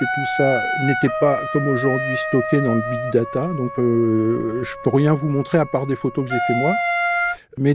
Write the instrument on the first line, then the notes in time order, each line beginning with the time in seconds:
trumpet
0.00 F#5
1.06 D#5
3.16 C#5
6.29 F5